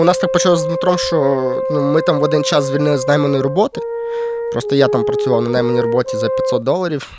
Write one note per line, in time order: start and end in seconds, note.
0.00 3.73 C5
3.73 4.59 A#4
4.60 5.45 G#4
5.45 6.03 A#4
6.04 6.62 C5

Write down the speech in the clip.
У нас так почалося з Дмитром, що ну, ми там в один час звільнили з найманої роботи. Просто я там працював на найманій роботі за 500 доларів.